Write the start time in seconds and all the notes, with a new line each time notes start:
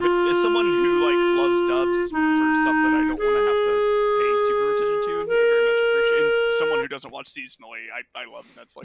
0.00 F4
2.10 D#4
3.16 G#4
5.26 A#4